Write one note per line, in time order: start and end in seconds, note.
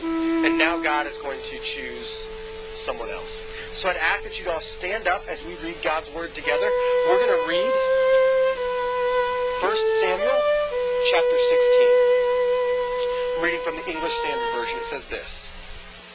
0.00 1.07 E4
1.08 6.43 A4
6.43 7.49 B4
7.49 8.56 C5
8.56 9.63 B4
9.64 10.17 A4
10.17 10.71 D5
10.71 13.92 B4
13.92 14.99 A#4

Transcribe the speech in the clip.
And now God is going to choose someone else. So I'd ask that you'd all stand up as we read God's word together. We're going to read 1 Samuel chapter 16. Reading from the English Standard Version. It says this